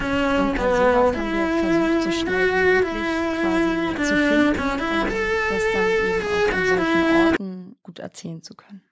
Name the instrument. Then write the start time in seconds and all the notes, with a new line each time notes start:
cello
0.00 C#4
0.57 B3
1.13 E4
2.26 F#4
2.82 E4
3.96 D4
4.57 C#4
4.78 E4
5.08 A4
6.21 G#4
6.51 F#4
6.77 E4